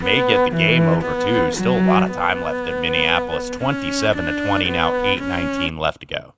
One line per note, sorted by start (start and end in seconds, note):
0.01 0.52 B3
0.52 1.01 E3
1.01 1.52 B3
1.58 2.07 F#3
2.07 3.60 B3
3.60 4.12 C#4
4.13 4.65 D4
4.66 5.17 B3
5.18 5.69 C#4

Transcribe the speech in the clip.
May get the game over too. Still a lot of time left in Minneapolis. 27 to 20 now, 8-19 left to go.